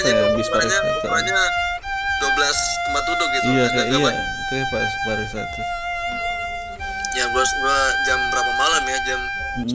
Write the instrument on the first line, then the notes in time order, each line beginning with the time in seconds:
violin
0.00 D5
0.36 D#5
1.06 F5
1.82 G5
2.52 F5
3.92 G5
5.35 F5
6.78 G5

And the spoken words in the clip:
ya, jadi bis pariwisata. ukurannya 12 tempat duduk gitu Iya kayak agak iya. Itu kayak par- pariwisata sih. Ya gua, gua jam berapa malam ya jam Mm.